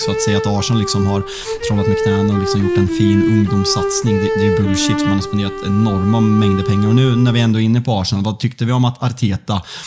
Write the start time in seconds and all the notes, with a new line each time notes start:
0.00 A4
0.55 G4
1.45 A4
1.60 A#4
1.74 A4
2.31 G4
2.60 F4
2.87 E4
3.46 G4
4.05 A4
4.63 D4
5.19 G4